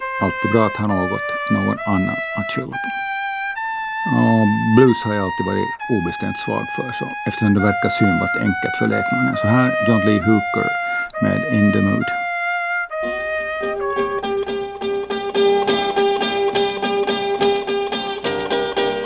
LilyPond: \new Staff \with { instrumentName = "trumpet" } { \time 4/4 \tempo 4 = 135 c''2 d''2 | e''2 g''2 | a''2. ais''4~ | ais''4 gis''2.~ |
gis''4 f''2 fis''4 | f''4 dis''2 f''4~ | f''4 dis''2 f''4~ | f''4 dis''2 cis''4 | }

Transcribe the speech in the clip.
Alltid bra att ha något, någon annan att skylla på. Och blues har jag alltid varit obestämt svag för, så, eftersom det verkar synbart enkelt för lekmannen. Så här John Lee Hooker med In the Mood.